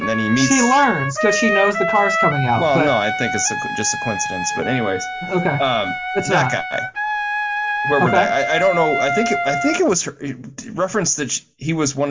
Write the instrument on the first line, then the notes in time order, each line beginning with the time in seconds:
trumpet
0.00 C#5
1.15 D#5
1.74 E5
2.31 F#5
3.45 G#5
4.61 F#5
6.94 G#5
8.06 F5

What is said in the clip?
And then he meets. she learns because she knows the car's coming out. well, but- no, I think it's a, just a coincidence. But anyways, Okay. um, It's that not. guy, whoever Okay. that, I, I don't know. I think it, I think it was her, it referenced that she, he was one